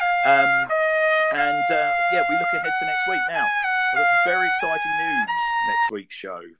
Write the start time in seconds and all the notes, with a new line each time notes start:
0.00 F5
0.69 D#5
1.37 F5
2.64 F#5
3.33 G#5
3.64 F#5
3.95 F5
4.27 F#5
4.59 G#5
5.27 A#5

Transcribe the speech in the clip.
um, and uh, yeah, we look ahead to next week now. I've got some very exciting news next week's show.